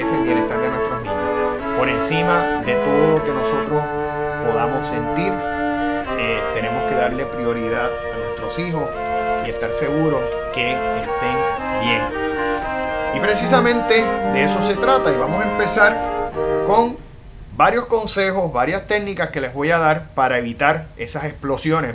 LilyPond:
<<
  \new Staff \with { instrumentName = "flute" } { \time 4/4 \tempo 4 = 114 a'8 b'8 cis''4 d''4 e''4 | fis''4 e''4 cis''4 fis''4~ | fis''4. f''2 dis''8~ | dis''8 f''4 d''2~ d''8~ |
d''8 dis''8 f''4 d''4. dis''8 | f''4 g''4 gis''4 g''4~ | g''4 f''8 g''16 gis''16 f''2 | dis''4 f''2 dis''4 | }
  \new Staff \with { instrumentName = "viola" } { \time 4/4 e'4 a'4 gis'4 a'4~ | a'4 b'4 a'2~ | a'2. ais'8 c''8~ | c''4. ais'2~ ais'8~ |
ais'4 c''4 ais'2 | c''4 cis''4 c''4 ais'4 | c''4. gis'8 ais'4. gis'8 | g'4 c''4 ais'8 gis'8 g'4 | }
  \new Staff \with { instrumentName = "trombone" } { \time 4/4 cis'8 d'8 e'4 d'4 e'4 | d'4 b4 e'4 d'4~ | d'2.~ d'8 g'8~ | g'8 f'2.~ f'8~ |
f'1~ | f'4 ais'4 dis'8 f'8 g'8 f'8 | dis'2 d'8 c'8 d'4 | dis'2 d'4 ais4 | }
  \new Staff \with { instrumentName = "cello" } { \time 4/4 a2 b4 cis'4 | d'4 gis4 a4 d4~ | d2~ d16 d'4~ d'16 c'16 ais16~ | ais8 a4 ais2~ ais8~ |
ais4 a4 ais2~ | ais16 a8. ais4 c'8 d'8 dis'8 d'8 | c'8 ais8 gis8 f8 ais8 gis8 g4 | c'8 ais8 gis4 ais4 dis4 | }
>>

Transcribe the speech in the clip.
es el bienestar de nuestros niños. Por encima de todo lo que nosotros podamos sentir, eh, tenemos que darle prioridad a nuestros hijos y estar seguros que estén bien. Y precisamente de eso se trata y vamos a empezar con varios consejos, varias técnicas que les voy a dar para evitar esas explosiones.